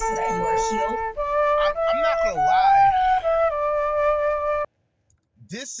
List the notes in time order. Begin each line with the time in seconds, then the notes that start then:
0.00 A4
1.15 D5
1.74 E5
2.34 F#5
2.62 G5
2.90 F#5
3.22 E5
3.50 D5